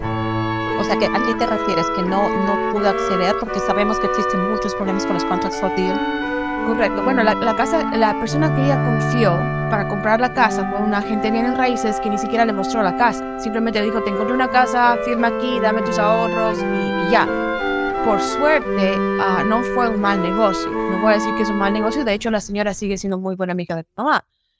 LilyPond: <<
  \new Staff \with { instrumentName = "oboe" } { \time 4/4 \tempo 4 = 87 cis''4. d''8 e''4 cis''4 | e''4 d''2 e''4 | fis''2 e''4. d''8~ | d''1 |
e''1~ | e''2. a''4 | g''4 f''4 e''4 d''4~ | d''4 e''4 cis''2 | }
  \new Staff \with { instrumentName = "flute" } { \time 4/4 a'2 b'4 a'4 | cis''4 b'2 a'4~ | a'4 b'2 a'4 | fis'2. g'4~ |
g'1 | c''4. d''8 c''2 | b'4 c''8 g'4 a'8 b'4~ | b'2 a'2 | }
  \new Staff \with { instrumentName = "clarinet" } { \time 4/4 e'2.~ e'8 fis'8 | g'4 fis'2 e'4 | d'2. cis'4 | a2. b4 |
c'1 | g'4 a'8 b'8 a'4. f'8~ | f'8 e'4 d'8 e'8 fis'8 g'4~ | g'4 e'2. | }
  \new Staff \with { instrumentName = "double bass" } { \time 4/4 a,4 a4 gis4 a4 | ais4 b2 cis'4 | d'8 cis'8 b8 a8 g4 a4 | d2. g4 |
c'1~ | c'8 b8 a8 gis8 a8 g8 f4 | g4 a8 b8 c'4 g4~ | g4 gis4 a2 | }
>>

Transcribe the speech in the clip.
O sea, que ¿a qué te refieres? Que no, no pudo acceder porque sabemos que existen muchos problemas con los contracts for deal. Correcto. Bueno, la, la, casa, la persona que ella confió para comprar la casa fue una agente bien en raíces que ni siquiera le mostró la casa. Simplemente dijo, te encontré una casa, firma aquí, dame tus ahorros y, y ya. Por suerte, uh, no fue un mal negocio. No voy a decir que es un mal negocio. De hecho, la señora sigue siendo muy buena amiga de mi mamá.